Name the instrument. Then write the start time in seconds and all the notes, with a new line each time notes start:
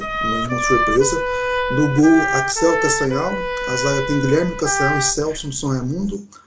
oboe
0.00 D#5
0.48 D5
0.99 B4
2.02 G4
2.55 A4
3.09 B4
4.63 G4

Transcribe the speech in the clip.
uma surpresa. No gol, Axel Castanhal. A zaga tem Guilherme Castanhal e Celso São Raimundo.